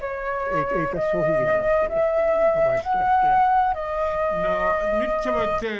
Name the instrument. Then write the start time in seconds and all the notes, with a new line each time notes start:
flute
0.00 C#5
0.94 D#5
1.88 E5
2.83 F#5
3.74 D#5